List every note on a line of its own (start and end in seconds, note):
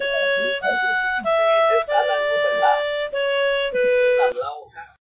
0.00 0.61 C#5
0.61 1.23 F#5
1.23 1.85 E5
1.87 3.11 D5
3.12 3.72 C#5
3.72 4.32 B4